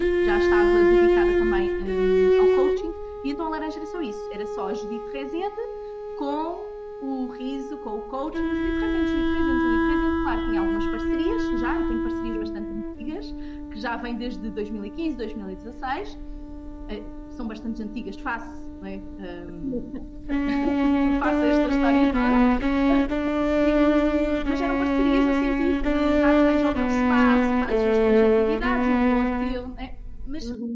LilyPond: \new Staff \with { instrumentName = "viola" } { \time 4/4 \tempo 4 = 65 f'2 fis'4 gis'4~ | gis'1~ | gis'4 e'2.~ | e'2 d'2~ |
d'1~ | d'2 cis'4 d'8 cis'8 | b8 cis'8 d'4. cis'4. | d'4 b4 a4 b4 | }